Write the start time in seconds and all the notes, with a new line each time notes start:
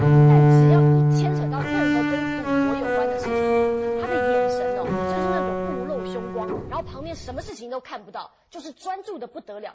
0.00 D3
1.63 D4
2.43 C#4
2.83 B3
3.25 A#3
4.05 B3
4.88 F#3